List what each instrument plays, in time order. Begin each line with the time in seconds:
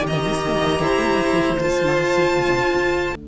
0.00 cello D#3, viola G4, violin A#5
0.07 violin D#5
0.79 cello E4, violin C5
1.59 cello F4, viola F4, violin A5